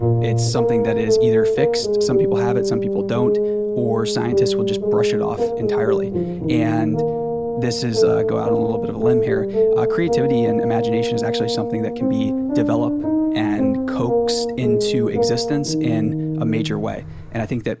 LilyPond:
\new Staff \with { instrumentName = "tuba" } { \time 4/4 \tempo 4 = 115 ais,4 ais4 a4 ais8 gis8 | g2 gis2~ | gis16 g4 gis4 ais8 gis8 g8 f16~ | f16 dis4 ais2 a8.~ |
a16 ais4 a8 g8 a4 ais8.~ | ais2. c'4 | d'4 dis'4 c'4 ais4 | gis4 ais4 dis2 | }